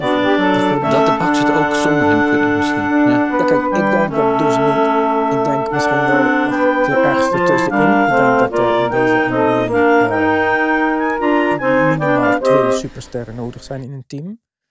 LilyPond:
<<
  \new Staff \with { instrumentName = "clarinet" } { \time 4/4 \tempo 4 = 150 d''2 e''4 fis''4~ | fis''1~ | fis''4~ fis''16 g''4 e''4.~ e''16~ | e''2~ e''16 fis''4.~ fis''16~ |
fis''16 g''2 a''4 f''8.~ | f''4~ f''16 d''4 g''4 dis''8.~ | dis''16 f''4 g''2~ g''16 gis''8 | ais''4 gis''4 g''8 f''8 dis''4 | }
  \new Staff \with { instrumentName = "saxophone" } { \time 4/4 fis'8 g'8 a'2.~ | a'1~ | a'16 b'2 a'4.~ a'16~ | a'1~ |
a'16 b'4 c''2 ais'8.~ | ais'16 c''4 ais'2 a'8.~ | a'16 ais'2.~ ais'8.~ | ais'4 c''4 d''4 c''4 | }
  \new Staff \with { instrumentName = "clarinet" } { \time 4/4 d'2 cis'4 d'4~ | d'1~ | d'2~ d'16 cis'4.~ cis'16~ | cis'2~ cis'16 d'4.~ d'16~ |
d'4~ d'16 e'4 f'8 e'8 d'8.~ | d'16 c'4 f'4 dis'4.~ dis'16~ | dis'16 d'4 dis'2~ dis'8. | f'4 dis'4 d'4 g'4 | }
  \new Staff \with { instrumentName = "bassoon" } { \time 4/4 b4 fis4 a4 d4~ | d2.~ d16 d'8.~ | d'16 b4 g4 a4.~ a16~ | a2~ a16 d'4 c'8.~ |
c'16 b4 c'4 f4 g8.~ | g16 a4 ais4 dis4 c'8.~ | c'16 ais4 dis'2~ dis'8. | d'4 c'4 b4 c'4 | }
>>